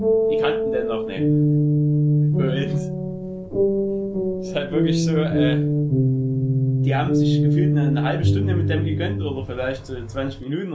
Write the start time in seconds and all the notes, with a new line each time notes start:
0.00 A3
1.16 D3
2.33 F#3
3.53 G3
4.13 F#3
4.71 E3
5.30 D3
5.89 C3
7.05 D3
8.21 G2